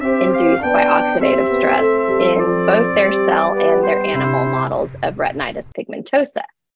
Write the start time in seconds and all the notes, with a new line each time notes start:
0.00 C4 G4 C5 E5
0.33 F5
0.60 B3 D4 D5 G5
1.19 C4 G4 E5
1.48 B3
1.77 A3 A4
2.07 G3
2.35 F3 D5
2.95 G3 G4
3.52 B3
3.82 C5
4.13 C3 E4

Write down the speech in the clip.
induced by oxidative stress in both their cell and their animal models of retinitis pigmentosa.